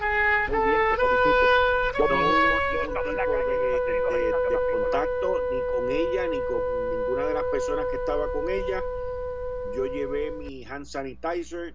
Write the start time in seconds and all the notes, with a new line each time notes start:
0.00 G#4
0.52 A4
0.97 B4
1.93 C#5
2.87 B4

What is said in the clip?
Muy bien, te felicito. Yo no hubo ningún tipo de, de, de contacto ni con ella ni con ninguna de las personas que estaba con ella. Yo llevé mi hand sanitizer,